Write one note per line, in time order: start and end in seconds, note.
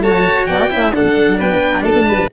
0.00 0.45 A3
0.00 0.69 F#4
0.00 0.48 C#5
0.00 0.46 A5
0.46 0.71 B3
0.46 0.70 D5
0.46 0.91 G5
0.69 0.91 C#4
0.69 0.92 E4
0.69 0.94 E5
0.91 1.36 D4
0.91 2.28 D4
0.91 1.37 A4
0.91 1.39 F#5
1.37 1.82 B3
1.37 1.83 B4
1.37 1.83 G5
1.82 2.05 F#3
1.82 2.05 A4
1.82 2.28 A5
2.08 2.28 G3
2.08 2.28 B4